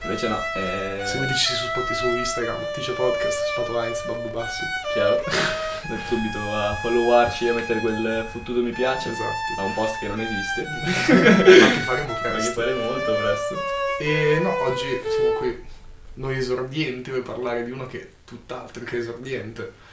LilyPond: \new Staff \with { instrumentName = "violin" } { \time 4/4 \tempo 4 = 124 e''2 fis''4 e''4~ | e''4 d''2.~ | d''4 fis''4 d''8. cis''16 dis''4 | gis''1~ |
gis''2 a''2~ | a''4 g''4 fis''4 e''4 | fis''4 e''4 d''2 | cis''4 b'2 a'4 | }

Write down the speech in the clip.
Invece no, è Seguiteci su, Spot- su Instagram, Ticcio Podcast, Spato Heinz, Babbo Bassi. chiaro. Subito a followarci e a mettere quel fottuto mi piace Esatto. a un post che non esiste. Ma che faremo Ma che presto. faremo molto presto. E no, oggi siamo qui, noi esordienti, per parlare di uno che è tutt'altro che esordiente.